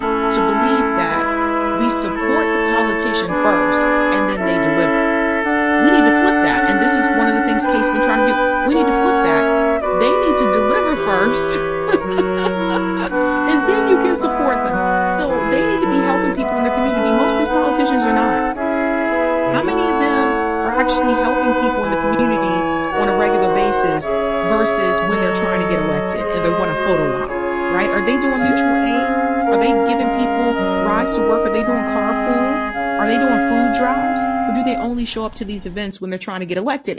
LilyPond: <<
  \new Staff \with { instrumentName = "flute" } { \time 4/4 \tempo 4 = 55 a'4 b'4 cis''4 d''4 | e''4 fis''2 g''4 | fis''8 e''8 d''4 cis''2 | b'2. e''4 |
fis''4 e''4 fis''2 | gis''4 fis''4 e''4 dis''4~ | dis''4 cis''4 f''2 | dis''2 f''2 | }
  \new Staff \with { instrumentName = "oboe" } { \time 4/4 e'2 a'4 gis'4 | a'2. b'4 | cis''4 b'2 ais'4 | fis'4 e'8 fis'8 gis'8 a'8 b'4~ |
b'8 a'8 gis'4 cis''4 b'4~ | b'8 cis''4 c''8 cis''2 | c''4 gis'2 ais'4~ | ais'4 gis'2. | }
  \new Staff \with { instrumentName = "clarinet" } { \time 4/4 cis'4 e'2 d'4 | e'4 d'2. | cis'4 fis'4 g'4 fis'8 e'8 | d'8 cis'8 b4 e'4 b8 cis'8 |
dis'4 e'2 dis'4 | e'4 fis'4 gis'4 a'4 | gis'8 fis'8 f'4 cis'2~ | cis'4 c'4 cis'4 c'4 | }
  \new Staff \with { instrumentName = "bassoon" } { \time 4/4 a4 gis4 a4 b4 | cis'4 d'4 cis'4 b4 | ais4 b4 e4 fis4 | b8 a8 gis8 fis8 e8 fis8 gis8 a8 |
b8 c'8 cis'8 b8 a4 b4 | e4 dis4 cis4 fis4 | gis4 cis4 cis'8 c'8 ais8 gis8 | fis8 dis8 gis4 cis2 | }
>>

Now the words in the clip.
to believe that we support the politician first and then they deliver. We need to flip that. And this is one of the things Case has been trying to do. We need to flip that. They need to deliver first. and then you can support them. So they need to be helping people in their community. Most of these politicians are not. How Mhm. many of them are actually helping people in the community on a regular basis versus when they're trying to get elected and they want a photo op, right? Are they doing mutual aid? Are they giving people rides to work? Are they doing carpool? Are they doing food drives? Or do they only show up to these events when they're trying to get elected?